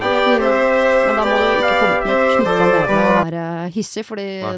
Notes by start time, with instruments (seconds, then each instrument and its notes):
0.00 bassoon B3, trombone G4, violin D5, trumpet G5
0.39 bassoon C4, violin C5, trumpet E5
1.20 bassoon B3, violin D5, trumpet G5
1.62 trumpet F5
2.01 bassoon C4, violin C5, trumpet E5
2.44 bassoon F3, trombone A4, trumpet D5
2.86 bassoon G3, trombone G4, violin B4
3.08 trombone F4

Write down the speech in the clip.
Ja. Men da må du ikke komme ut med knytta neve og være hissig, Fordi Nei.